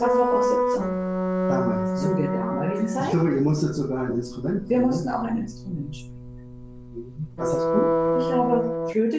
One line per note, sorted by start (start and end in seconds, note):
0.00 0.78 B3
0.78 3.11 F#3
3.11 7.37 B2
7.37 8.93 E3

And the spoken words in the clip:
war Voraussetzung Damals. zu Ne? der damaligen Ich Zeit. glaube, ihr musstet sogar ein Instrument. Wir ne? mussten auch ein Instrument spielen können. Mhm. Was hast du? Ich habe Flöte